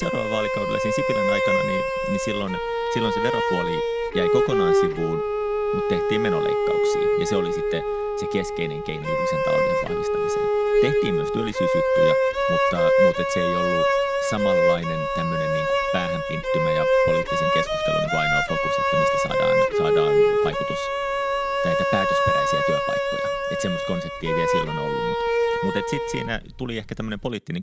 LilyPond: \new Staff \with { instrumentName = "violin" } { \time 4/4 \tempo 4 = 73 c''2. ais'4~ | ais'4 gis'8 g'8 gis'2~ | gis'2. c''4 | gis'2 c''4 cis''8 c''8 |
cis''4. c''8 cis''2 | c''4 cis''8 dis''8 f''8 cis''4 c''8 | gis'4 cis''2.~ | cis''4. b'8 ais'2 | }